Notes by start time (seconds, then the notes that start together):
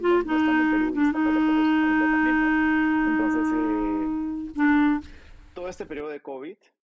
0.00 F4
0.25 D#4
0.92 D4
1.12 D#4
4.55 D4